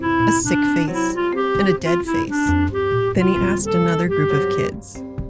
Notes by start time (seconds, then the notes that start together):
0.01 E4
0.43 D4
0.91 E4
1.14 F4
1.34 G4
1.82 F4
2.04 E4
2.27 D4
2.70 G4
3.16 F4
3.63 A4
4.07 G4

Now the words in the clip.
a sick face, and a dead face. Then he asked another group of kids,